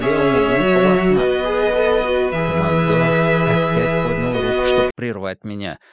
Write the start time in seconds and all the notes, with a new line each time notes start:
0.00 C#4 G#4 C#5 E5
0.59 F#3 F#4
1.16 B3 B4 D#5
1.44 G#4
1.74 A4
2.04 F#4
2.31 E3 G#4 E5
4.32 B3 F#4 D#5